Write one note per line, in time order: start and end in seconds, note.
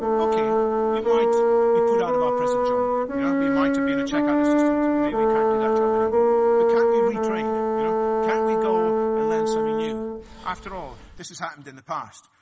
0.00 1.02 A3
1.03 2.04 A#3
2.04 3.06 B3
3.07 4.09 C#4
4.10 5.11 D4
5.11 6.10 A3
6.10 7.12 A#3
7.13 10.18 A3